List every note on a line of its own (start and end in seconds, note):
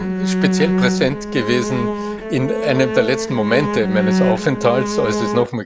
0.00 1.07 F#3
1.09 2.18 G#3
2.19 3.28 A3
3.28 3.81 G#3
3.81 4.36 F#3
4.36 5.45 G#3